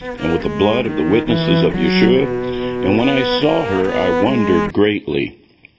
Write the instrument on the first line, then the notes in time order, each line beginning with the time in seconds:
cello
0.00 B3
0.19 A#3
0.42 G#3
0.86 D#3
1.26 E3
1.73 F#3
2.14 B2
3.00 B3
3.42 A#3
3.85 B3
4.26 G#3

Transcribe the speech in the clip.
and with the blood of the witnesses of Yeshua. And when I saw her, I wondered greatly.